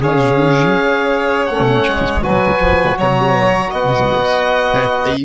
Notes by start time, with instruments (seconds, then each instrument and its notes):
0.00 bassoon C#4, trombone G#4, violin C#5, oboe F5
1.46 bassoon A3, trombone C#4, oboe F#5
1.87 bassoon G#3
2.21 bassoon F#3, trombone F#4, violin B4, oboe G#5
2.59 bassoon F3
2.97 bassoon F#3, violin C#5, oboe A#5
3.70 bassoon B3, violin D#5, oboe F#5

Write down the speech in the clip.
Mas hoje é muito difícil para mim ter, tipo, qualquer boa visão deles. É, e